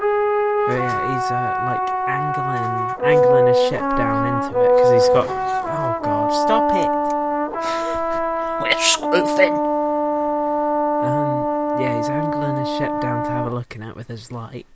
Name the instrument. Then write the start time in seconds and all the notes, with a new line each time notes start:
trombone
0.00 G#4
0.77 F#4
2.99 B3
3.78 C#4
4.51 B3
5.27 F#4
5.64 E4
6.01 D4
7.54 E4
8.99 D4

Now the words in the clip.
But yeah, he's uh, like angling, angling his ship down into it because he's got. Oh God! Stop it! We're spoofing. Um. Yeah, he's angling his ship down to have a look in it with his light